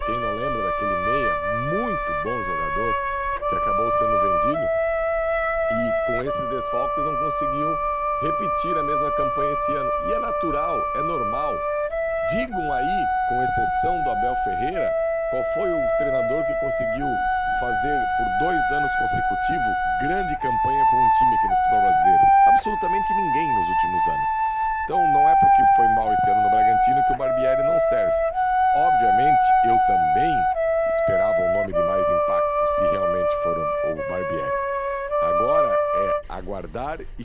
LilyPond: \new Staff \with { instrumentName = "flute" } { \time 4/4 \tempo 4 = 53 d''2 cis''4 d''4 | e''4. d''2~ d''8~ | d''2~ d''8 e''8 fis''4~ | fis''4 e''2 fis''4~ |
fis''2 a''4 fis''8 g''8 | a''2 g''4 fis''4 | e''4 fis''2 e''4 | d''2 cis''4 d''4 | }